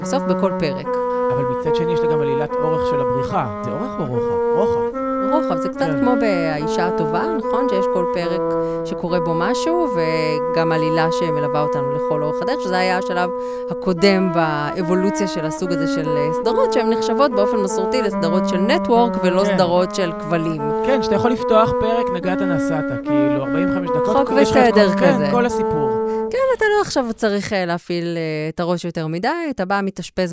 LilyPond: \new Staff \with { instrumentName = "bassoon" } { \time 4/4 \tempo 4 = 73 fis4 b4 ais4 b4 | gis4 ais4 c'4 cis'4 | a4 b4 e4 b4~ | b1~ |
b4 e'4 dis'4 cis'8 b8 | a4 b8 a8 g4 fis4 | gis4 a4 b4 cis'4 | d'8 cis'8 b8 a8 g4 a4 | }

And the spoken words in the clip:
וסוף בכל פרק. אבל מצד שני יש לה גם עלילת אורך של הבריחה. זה אורך או רוחב? רוחב. רוחב, זה קצת כן. כמו ב"האישה הטובה", נכון? שיש כל פרק שקורה בו משהו, וגם עלילה שמלווה אותנו לכל אורך הדרך, שזה היה השלב הקודם באבולוציה של הסוג הזה של אה, סדרות, שהן נחשבות באופן מסורתי לסדרות של נטוורק, ולא כן. סדרות של כבלים. כן, שאתה יכול לפתוח פרק, נגעת נסעת, כאילו 45 דקות. חוק וסדר כל, כזה. כן, כל הסיפור. כן, אתה לא עכשיו צריך אה, להפעיל אה, את הראש יותר מדי, אתה בא, מתאשפז